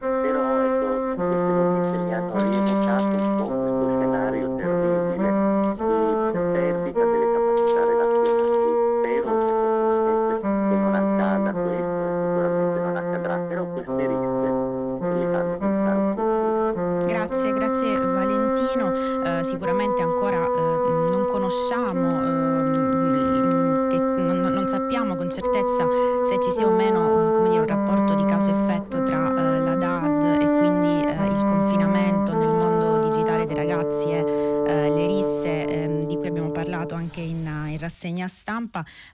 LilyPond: \new Staff \with { instrumentName = "bassoon" } { \time 4/4 \tempo 4 = 52 c'4 f4 g4 c4 | f8 g8 a8 f8 ais2 | a4 g4 f2 | c4 f8 g8 a8 f8 c'4~ |
c'4 b2 c'4~ | c'2 b4 a4 | g4 c'4 d'4 g4 | a4 d2. | }